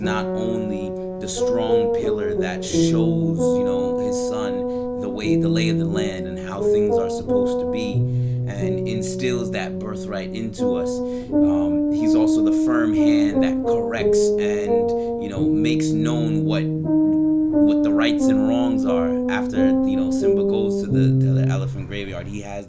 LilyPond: \new Staff \with { instrumentName = "tuba" } { \time 4/4 \tempo 4 = 89 fis2 b8 ais8 gis8 fis8 | e4 b2~ b8. e16~ | e8. fis4 gis8 ais8 b4 b,16~ | b,8. fis2. b16~ |
b8. d'4 dis'4. d'8 c'16~ | c'16 ais8 gis4 ais4 dis4~ dis16~ | dis4 dis'4 d'4 c'4 | b4 c'4 g4 c4 | }